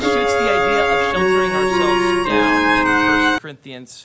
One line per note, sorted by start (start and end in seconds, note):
0.00 1.15 C#4
0.00 1.13 G#4
0.00 2.24 C#5
0.00 1.13 F5
1.15 2.27 F#3
1.15 1.69 F#4
1.15 2.29 A#5
1.69 2.25 F4
2.24 3.38 G#3
2.24 3.38 D#4
2.24 3.37 C5
2.24 2.85 G#5
2.85 3.38 F#5